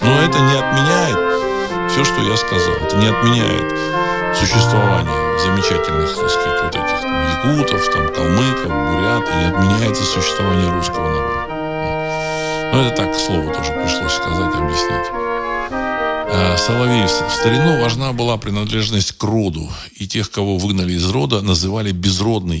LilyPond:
<<
  \new Staff \with { instrumentName = "oboe" } { \time 4/4 \tempo 4 = 107 c''1 | d''4 dis''8 d''8 c''2 | ais'4 d''4 e''4 f''4 | g''4. d''4 dis''4 f''8~ |
f''8 g''8 f''8 dis''2 d''8~ | d''8 g''2.~ g''8 | f''2 c''4 cis''4 | dis''4 f''2 g''4 | }
  \new Staff \with { instrumentName = "oboe" } { \time 4/4 g'8 gis'8 g'4 f'8 g'8 a'4 | ais'2. a'4 | f'4 ais'2 c''4 | d''8 dis''4 d''4 c''4 ais'8~ |
ais'4. c''2 ais'8~ | ais'1~ | ais'2 a'4 ais'8 gis'8 | g'4 c''4 ais'2 | }
  \new Staff \with { instrumentName = "trombone" } { \time 4/4 dis'8 f'8 dis'8 d'8 c'4 f'4~ | f'4 dis'8 f'8 g'4 f'8 dis'8 | d'4 f'4 g'4 f'4 | d'8 c'4 g'2 f'8~ |
f'8 dis'8 f'8 g'4 f'4.~ | f'8 dis'2.~ dis'8 | cis'8 dis'8 f'2. | dis'2 d'4 ais4 | }
  \new Staff \with { instrumentName = "tuba" } { \time 4/4 c4 c'8 ais8 a8 g8 f4 | ais8 a8 g8 f8 dis4 f4 | ais,4 ais4 a8 g8 a4 | b8 c'4 b4 c'4 d'8~ |
d'8 dis'8 d'8 c'8 ais8 gis8 f8 ais8~ | ais8 dis2~ dis8 dis'4 | ais8 c'8 cis'8 dis'8 f'4 ais4 | c'8 ais8 gis4 ais4 dis4 | }
>>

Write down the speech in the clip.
Но это не отменяет все, что я сказал. Это не отменяет существование замечательных, так сказать, вот этих там якутов, там калмыков, бурят, и не отменяется существование русского народа. Ну, ну это так, к слову тоже пришлось сказать, объяснить. А, Соловей. В старину важна была принадлежность к роду, и тех, кого выгнали из рода, называли безродные